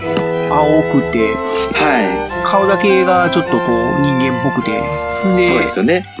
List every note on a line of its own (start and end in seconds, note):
0.00 1.14 E3
0.00 1.15 B3
0.00 1.17 G#4
0.00 1.71 E5
1.14 1.71 A3
1.14 1.73 C4
1.14 1.70 A4
1.70 2.32 G3
1.70 2.29 D4
1.70 2.28 A#4
1.70 2.00 F5
2.03 2.29 G5
2.29 2.87 F3
2.29 3.15 F4
2.29 4.60 C5
2.29 2.87 A5
2.87 3.44 C4
2.87 3.46 G5
3.16 3.45 E4
3.45 4.60 F3
3.45 5.76 F4
3.45 4.60 A5
4.60 5.76 A#3
4.60 5.76 D5
4.60 5.76 F5